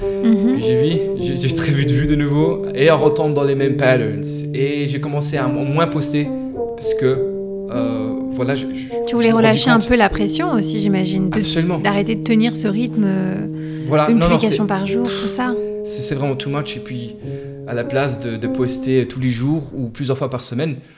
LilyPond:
\new Staff \with { instrumentName = "tuba" } { \time 4/4 \tempo 4 = 101 g4 a8 g8 f8 e8 d4 | g4 a4 d2~ | d4 d'4. c'8 ais8 a8 | g4 c'2 ais4~ |
ais4 dis2.~ | dis1~ | dis4 g4 gis2~ | gis4 cis4 cis'4 c'4 | }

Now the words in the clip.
Mhm. Puis j'ai vu, j'ai très vite vu de nouveau, et on retombe dans les mêmes patterns. Et j'ai commencé à moins poster parce que, euh, voilà, je, je- Tu voulais relâcher un peu la pression aussi, j'imagine, Absolument. d'arrêter de tenir ce rythme, Voilà, une non, publication par jour, tout ça. C'est vraiment too much. Et puis, à la place de, de poster tous les jours ou plusieurs fois par semaine,